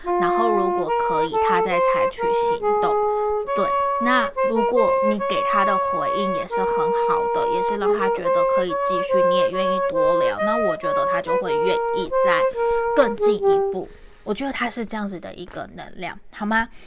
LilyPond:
\new Staff \with { instrumentName = "saxophone" } { \time 4/4 \tempo 4 = 139 f'2 ais'4 a'4 | c''4 ais'4 gis'2 | cis''2 c''8 ais'8 c''4 | cis''2. ais'4~ |
ais'2 gis'8 ais'8 c''4 | cis''4 c''4 cis''4 c''4 | dis''4 cis''4 b'8 ais'4. | c''4 ais'4. gis'8 g'4 | }